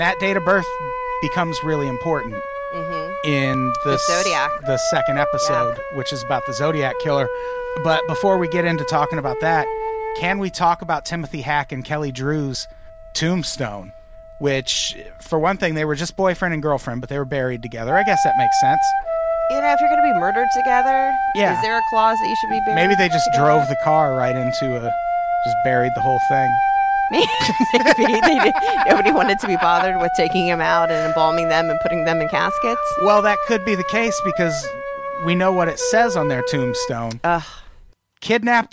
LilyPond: \new Staff \with { instrumentName = "flute" } { \time 4/4 \tempo 4 = 52 b'2 cis''4 d''4 | e''8 d''8 cis''4 b'2 | a'4 e''2.~ | e''2.~ e''8 g''8~ |
g''8 e''8 f''8 g''4 a''4 g''8 | f''8 e''4 f''4 g''4 a''8~ | a''8 g''4 fis''4 e''4. | d''4 cis''8 d''16 e''16 cis''4 b'4 | }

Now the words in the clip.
that date of birth becomes really important mm-hmm. in the, s- Zodiac. the second episode, which is about the Zodiac killer. But before we get into talking about that, can we talk about Timothy Hack and Kelly Drew's tombstone? Which, for one thing, they were just boyfriend and girlfriend, but they were buried together. I guess that makes sense. You know, if you're going to be murdered together, Yeah. is there a clause that you should be buried? Maybe they just together? drove the car right into a, just buried the whole thing. Maybe they did. nobody wanted to be bothered with taking them out and embalming them and putting them in caskets. Well, that could be the case because we know what it says on their tombstone. Kidnapped